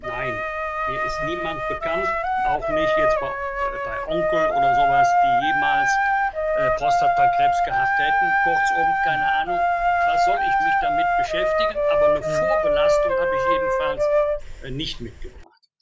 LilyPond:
\new Staff \with { instrumentName = "flute" } { \time 4/4 \tempo 4 = 133 dis''1 | e''4 fis''8. e''16 dis''4 cis''4~ | cis''4 dis''4 f''2 | g''2 dis''4 f''4~ |
f''4 g''2.~ | g''4 f''2 g''4 | f''4 dis''4 d''4 dis''4 | d''4 c''2 d''4 | }